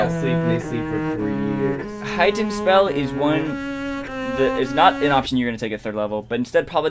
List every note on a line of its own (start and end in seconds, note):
0.00 0.60 E3
0.63 1.19 D#3
1.19 1.79 C#3
1.82 2.86 G#3
2.86 3.45 C#3
3.45 4.05 C#4
4.07 4.63 C4
4.63 5.23 C#4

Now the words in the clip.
can't sleep and they sleep for three years. Heightened spell is one that is not an option you're going to take at third level, but instead probably